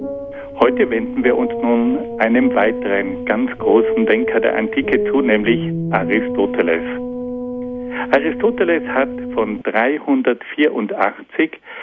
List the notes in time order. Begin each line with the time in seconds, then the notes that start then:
0.00 C#4
0.60 B3
1.22 A#3
2.39 B3
3.59 A3
4.82 G#3
5.42 E3
6.00 B3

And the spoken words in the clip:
Heute wenden wir uns nun einem weiteren ganz großen Denker der Antike zu, nämlich Aristoteles. Aristoteles hat von 384